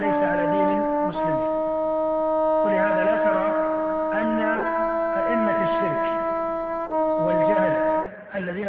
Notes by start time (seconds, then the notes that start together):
0.00 D4
1.12 D#4
4.62 E4
6.90 D#4